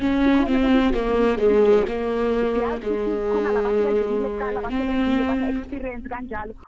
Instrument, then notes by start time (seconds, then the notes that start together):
viola
0.00 C#4
0.46 C4
0.93 A#3
1.38 G#3
1.87 A#3
2.82 G#3
4.69 C4